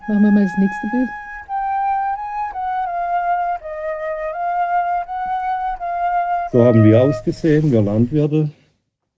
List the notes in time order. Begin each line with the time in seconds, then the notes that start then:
0.00 G#5
1.47 G5
2.16 G#5
2.52 F#5
2.86 F5
3.60 D#5
4.32 F5
5.05 F#5
5.78 F5
6.51 D#5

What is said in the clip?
Machen wir mal das nächste Bild. So haben wir ausgesehen, wir Landwirte,